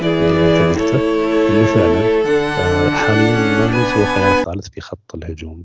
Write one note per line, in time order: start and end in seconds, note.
0.00 0.74 E3
0.00 2.23 E4
0.00 0.77 G#4
0.00 0.75 D5
0.77 2.24 A3
0.77 3.72 A4
0.77 2.25 C#5
2.24 2.98 D3
2.24 4.44 D4
2.24 3.72 F#5
3.00 3.33 D4
3.33 3.70 C#4
3.72 4.44 B3
3.72 4.44 B4
3.72 4.44 G#5